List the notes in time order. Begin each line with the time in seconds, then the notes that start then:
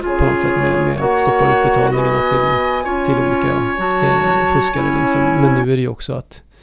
0.00 C#3 F4 G#4 C#5
0.96 A#3 F#4 C#5 F#5
1.91 B3 D#5 G#5
2.84 C#4 F4 C#5
3.77 F#3 F#4 A5
4.73 C#4 E4 G#5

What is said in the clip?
på något sätt med, med att stoppa utbetalningarna till, till olika eh, fuskare liksom. Men nu är det ju också att